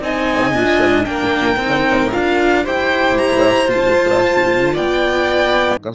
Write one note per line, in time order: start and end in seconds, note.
0.00 0.53 C4
0.00 0.54 D#4
0.00 1.08 D#5
0.00 1.05 G#5
0.53 1.06 D4
0.53 1.03 F4
1.03 1.56 A#3
1.03 1.56 D4
1.03 2.63 A#4
1.03 2.10 G5
1.56 2.09 C4
1.56 2.11 D#4
2.11 2.66 D4
2.11 2.64 F4
2.11 2.65 F5
2.63 3.67 E4
2.63 3.69 G4
2.63 4.73 C5
2.63 3.17 G5
3.17 3.70 A#5
3.67 4.72 F4
3.67 5.77 F4
3.67 4.75 A5
4.73 5.77 B3
4.73 5.77 D5
4.73 5.77 G5